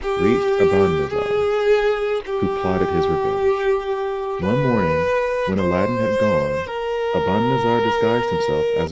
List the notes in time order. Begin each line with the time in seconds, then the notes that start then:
0.02 G4
1.10 G#4
2.25 G4
4.41 B4
5.57 C5
6.67 A#4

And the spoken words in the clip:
reached Abanazar, who plotted his revenge. One morning, when Aladdin had gone, Abanazar disguised himself as